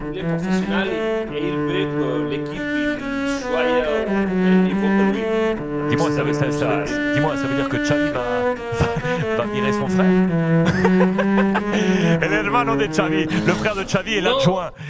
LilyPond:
\new Staff \with { instrumentName = "cello" } { \time 4/4 \tempo 4 = 140 d8 e8 fis8 g8 a4 d4~ | d2 d'4 cis'4 | b4 a8 g8 fis4 g4 | a4 d2. |
d'4 cis'4 d'4 b4 | ais4 b8 a8 gis4 fis4 | e4 fis4 g4 gis8 fis8 | e8 dis8 cis4 dis4 gis,4 | }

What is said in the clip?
il est professionnel et il veut que l'équipe il soit au, au même niveau que lui. Dis-moi, ça, veut, ça, ça, dis-moi, ça veut dire que Xavi va, va virer son frère? Hermano de Xavi, le frère de Xavi est l'adjoint